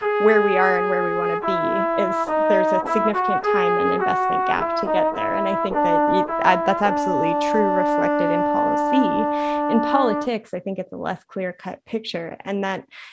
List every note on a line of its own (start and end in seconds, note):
0.01 1.42 G#4
1.42 2.27 E4
2.27 2.84 D#4
2.86 3.14 E4
3.14 3.42 F#4
3.43 4.00 G#4
4.00 4.57 F#4
4.59 4.86 E4
4.86 5.14 D#4
5.14 5.71 E4
5.73 6.27 D4
6.27 6.84 E4
6.86 10.28 D4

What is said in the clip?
where we are and where we want to be is there's a significant time and investment gap to get there. And I think that you, that's absolutely true reflected in policy. In politics, I think it's a less clear cut picture and that